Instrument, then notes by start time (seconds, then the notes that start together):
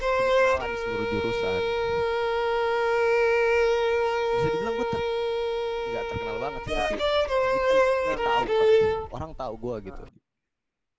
violin
0.00 C5
0.60 A#4
6.66 D#5
6.99 D5
7.28 C5
8.16 A#4
8.47 A4